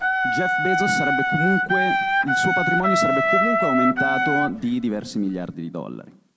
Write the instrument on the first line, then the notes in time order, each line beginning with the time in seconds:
trumpet
0.00 F#5
1.69 G5
2.26 F#5
2.83 E5
3.95 F#5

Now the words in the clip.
Jeff Bezos sarebbe comunque, il suo patrimonio sarebbe comunque aumentato di diversi miliardi di dollari.